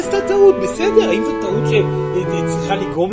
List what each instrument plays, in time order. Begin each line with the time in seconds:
0.00 double bass G#3, viola B3, saxophone B4, flute E5
0.39 flute D5
0.73 double bass A3, viola E4, saxophone A4, flute C#5
1.48 double bass D3, viola F#4, flute B4
2.23 double bass E3, viola E4, saxophone G#4
2.61 viola D4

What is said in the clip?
עשתה טעות, בסדר, האם זו טעות שצריכה לגרום